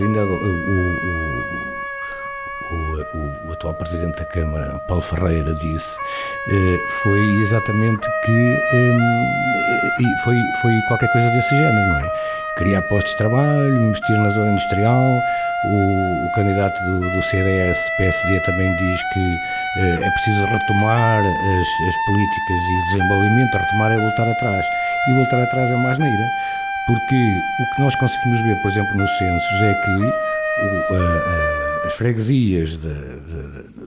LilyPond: \new Staff \with { instrumentName = "trumpet" } { \time 4/4 \tempo 4 = 60 cis''2. dis''4~ | dis''2 cis''2 | dis''4 f''4 fis''4 f''4 | dis''2 f''2~ |
f''4 e''2 fis''4 | g''4 a''2 g''4 | f''2 g''2~ | g''4 f''4 dis''4 d''4 | }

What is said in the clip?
ainda o, o, o, o, atual Presidente da Câmara, Paulo Ferreira, disse, eh, foi exatamente que eh, foi, foi qualquer coisa desse género, não é? Criar postos de trabalho, investir na zona industrial. O, o candidato do, do CDS, PSD, também diz que eh, é preciso retomar as, as políticas e o desenvolvimento. Retomar é voltar atrás. E voltar atrás é uma asneira. Porque o que nós conseguimos ver, por exemplo, nos censos, é que o, a, a, as freguesias de, de,